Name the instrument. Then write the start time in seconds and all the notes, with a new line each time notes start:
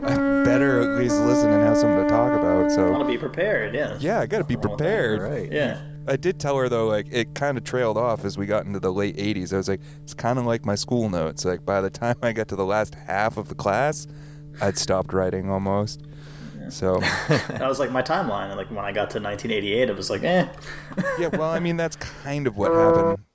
bassoon
0.00 C#4
1.06 D4
3.15 D3
22.61 E3